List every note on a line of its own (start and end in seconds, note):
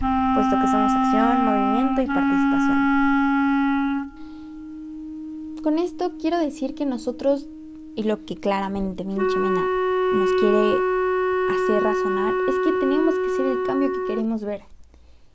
0.00 2.04 C4
2.05 4.05 C#4
4.05 9.13 D#4
9.16 14.24 F#4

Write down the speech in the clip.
puesto que somos acción, movimiento y participación. Con esto quiero decir que nosotros, y lo que claramente Minche Mena nos quiere hacer razonar, es que tenemos que ser el cambio que queremos ver.